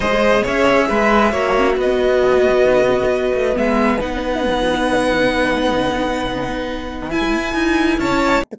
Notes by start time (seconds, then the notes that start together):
0.00 G#3 G#4 C5 D#5
0.43 C#4 C#5 E5
0.89 G#3 B4
1.31 A#3 F#4 C#5
1.75 B3 B4 D#5
3.34 A3
3.54 G#3 B3 E5
3.99 B3 D#4 F#5
7.09 E4 G#5
7.54 D#4
7.98 C#4 C#5 A5